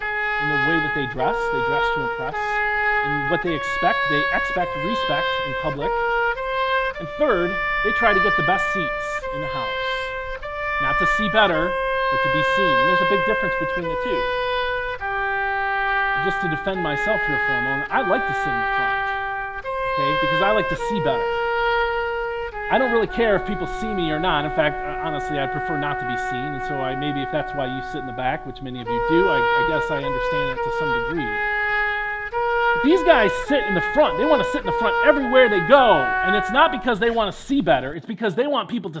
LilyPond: \new Staff \with { instrumentName = "oboe" } { \time 4/4 \tempo 4 = 52 gis'4 ais'4 gis'4 cis''4 | c''4 ais'8 c''8 d''2 | c''4 d''4 c''2 | b'4 g'4. gis'4 g'8~ |
g'4 c''4 ais'4. gis'8 | fis'1~ | fis'4 ais'4 b'8 ais'8 gis'4 | ais'8 b'8 gis'8 b'8 ais'8 gis'8 fis'4 | }